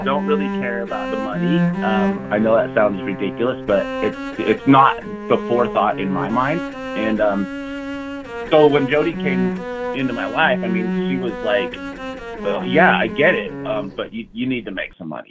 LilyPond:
\new Staff \with { instrumentName = "cello" } { \time 4/4 \tempo 4 = 138 g2 c'4 f4 | g4 c2.~ | c8 c'4 cis'8 c'8 ais4 gis8~ | gis4. cis4 cis'4 c'8~ |
c'8 cis'2~ cis'8 ais8 dis'8 | b8 cis'8 fis4 b4 cis'4 | fis2 b4 cis'8 c'8 | ais8 gis8 fis4 gis4 cis4 | }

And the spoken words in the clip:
I don't really care about the money. Um, I know that sounds ridiculous, but it's it's not the forethought in my mind. And um, so when Jody came into my life, I mean, she was like, well, "Yeah, I get it, um, but you, you need to make some money.